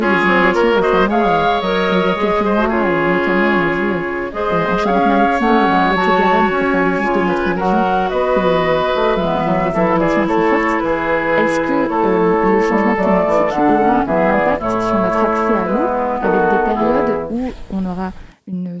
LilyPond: <<
  \new Staff \with { instrumentName = "flute" } { \time 4/4 \tempo 4 = 111 cis''4. dis''8 f''4 dis''4~ | dis''4 cis''2. | dis''4 f''4 fis''4 a''4 | gis''2 fis''4 dis''4~ |
dis''4 e''4. d''8 cis''4 | b'2 cis''2 | d''4 fis''4 e''8 d''8 cis''4~ | cis''4 b'4 a'4 gis'4 | }
  \new Staff \with { instrumentName = "oboe" } { \time 4/4 gis'4 ais'8 c''8 cis''2~ | cis''8 c''8 gis'2. | c''4 cis''2.~ | cis''4. b'8 ais'4 b'4~ |
b'2 a'8 gis'8 a'4 | gis'2 a'2~ | a'2 gis'4 e'4~ | e'2 fis'4 e'4 | }
  \new Staff \with { instrumentName = "clarinet" } { \time 4/4 f'4. fis'8 gis'4 ais'4 | gis'8. fis'16 f'2. | gis'2 cis'4 fis'4~ | fis'4 f'4 fis'2~ |
fis'4 b4 e'2~ | e'1 | a4 d'8 cis'8 b4 a4~ | a4 b2. | }
  \new Staff \with { instrumentName = "bassoon" } { \time 4/4 cis'8 c'8 ais4 gis4 fis4 | gis4 cis2. | gis4 cis'4 a8 gis8 fis4 | cis'4 cis4 fis4 b4~ |
b8 a8 gis8 fis8 e4 a4 | e2 a4. g8 | fis8 e8 d4 e4 a,4 | a4 gis4 dis4 e4 | }
>>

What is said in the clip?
eu des inondations récemment euh, euh, il y a quelques mois, et notamment on a vu euh, euh, en Charente-Maritime ou dans Lot-et-Garonne, pour parler juste de notre région, qu'il y a eu des inondations assez fortes. Est-ce que le changement climatique aura un impact sur notre accès à l'eau avec des périodes où on aura une